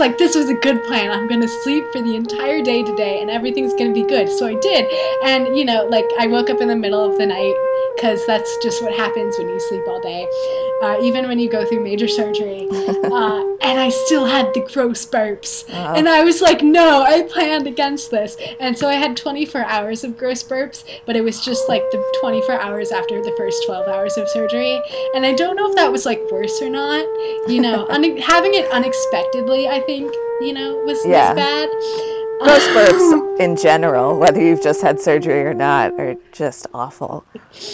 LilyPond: \new Staff \with { instrumentName = "horn" } { \time 4/4 \tempo 4 = 53 ais'2 gis'4 g'4 | c''4 ais'8 gis'8 g'8 c''8 ais'4~ | ais'4 c''4 ais'8 gis'8 g'4 | c''4 ais'2.~ |
ais'2. c''4 | ais'4 d''4 c''8 g'8 a'4~ | a'4 c''4. ais'8 a'4~ | a'4 g'2 f'4 | }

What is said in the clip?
like, this was a good plan. I'm gonna sleep for the entire day today and everything's gonna be good. So I did. And you know, like I woke up in the middle of the night because that's just what happens when you sleep all day, uh, even when you go through major surgery. Uh, and I still had the gross burps. Uh-huh. And I was like, no, I planned against this. And so I had 24 hours of gross burps, but it was just like the 24 hours after the first 12 hours of surgery. And I don't know if that was like worse or not. You know, un- having it unexpectedly, I think, you know, was, yeah. was bad. Gross burps in general, whether you've just had surgery or not, are just awful.